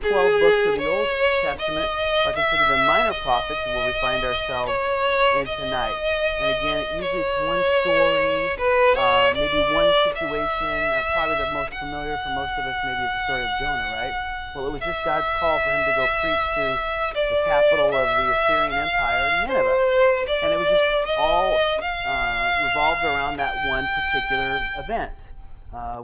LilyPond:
\new Staff \with { instrumentName = "violin" } { \time 4/4 \tempo 4 = 77 gis'4 cis''4 dis''4 e''4 | dis''2 cis''4 dis''4~ | dis''4 cis''2 b'8 cis''8 | d''4 e''2 fis''4~ |
fis''2. e''4~ | e''2 d''4 e''4 | f''4 c''4 d''4 dis''4 | f''2 g''2 | }